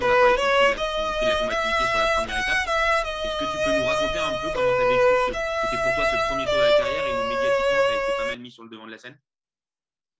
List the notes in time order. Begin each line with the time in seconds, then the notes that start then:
0.00 B4
0.37 C#5
0.77 D#5
1.49 E5
2.28 F#5
2.66 E5
3.03 D#5
4.54 B4
5.33 E5
6.46 D5
6.83 C#5